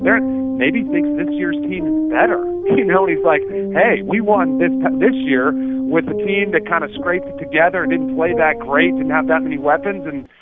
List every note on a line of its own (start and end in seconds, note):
0.00 0.87 C4
0.87 1.74 D4
1.78 2.19 D#4
2.19 2.62 F4
2.62 3.49 G4
3.49 4.34 G3
4.34 6.07 C4
6.07 6.94 G#3
6.95 7.82 C#4
7.82 8.25 C4
8.29 8.72 A#3
8.72 9.58 C4
9.58 10.24 C#4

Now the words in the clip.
They're maybe he thinks this year's team is better. You know, and he's like, hey, we won this this year with a team that kind of scraped it together, didn't play that great, didn't have that many weapons, and